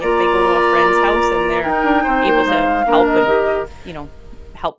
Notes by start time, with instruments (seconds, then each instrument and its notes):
0.00 bassoon A#3, clarinet F4, oboe D5, flute A#5
1.62 bassoon D#4, clarinet D#4, oboe A#4, flute G5
1.83 bassoon D4
2.03 bassoon C4, oboe C5
2.25 bassoon A#3
2.44 bassoon G#3, flute F5
2.84 bassoon A#3, clarinet D4, oboe A#4
3.05 flute D#5
3.24 bassoon D#3, clarinet G4